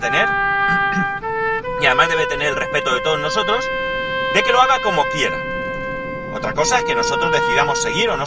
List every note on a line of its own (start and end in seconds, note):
0.00 1.21 G4
1.21 1.62 A4
1.63 2.44 B4
2.44 6.55 C5
6.57 8.21 A#4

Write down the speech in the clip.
tener. y además debe tener el respeto de todos nosotros, de que lo haga como quiera. Otra cosa es que nosotros decidamos seguir o no